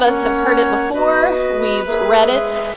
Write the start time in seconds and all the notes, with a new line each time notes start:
0.00 A#3 C#4 C#5 F#5
0.93 B3 F#4 B4 D#5
1.85 A#3 G#4 E5
2.30 G#3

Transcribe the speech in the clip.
us have heard it before, we've read it,